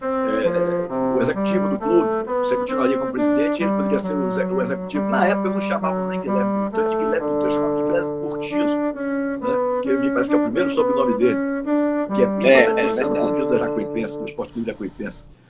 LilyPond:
\new Staff \with { instrumentName = "bassoon" } { \time 4/4 \tempo 4 = 134 c'4 f4 c4 g4 | a4 b4 c'4 d'4 | g4 fis2 g4~ | g4 fis4 g4 a4 |
d2. d'4 | cis'4 b4 cis'4 d'8 cis'8 | b4 cis'4 d'4 g4 | a4 d2. | }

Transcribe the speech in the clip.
é, o executivo do clube. Você continuaria como presidente e ele poderia ser o, o executivo. Na época não chamavam nem Guilherme Militante de Guilherme Militante, chamavam de Guilherme Curtizo, né? que me parece que é o primeiro sobrenome dele, que é primo é, até do é Luciano Curtizo da Jacuipense, do Esporte Clube da Jacuipense.